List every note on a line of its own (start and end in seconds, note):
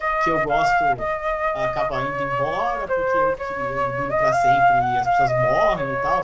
0.00 0.47 D#5
0.48 0.96 F5
0.97 1.91 D#5
1.91 2.87 C#5
2.88 3.36 C5
3.38 4.10 C#5
4.10 4.32 D#5
4.32 4.80 F5
4.80 5.04 F#5
5.04 5.28 F5
5.28 5.76 D#5
5.77 6.22 C#5